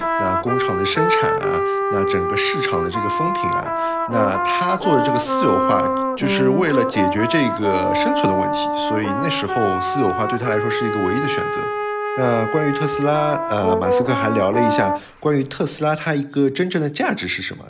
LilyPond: \new Staff \with { instrumentName = "trombone" } { \time 4/4 \tempo 4 = 128 e'4 g'4 a'4 g'4~ | g'2~ g'16 f'4. e'16~ | e'8. c'8 f'4 d'4 c'8.~ | c'4~ c'16 g4 c'8 d'8 e'8.~ |
e'16 d'2. cis'8.~ | cis'16 fis'2 gis'4.~ gis'16~ | gis'1 | e'4 a8 b8 cis'4 d'4 | }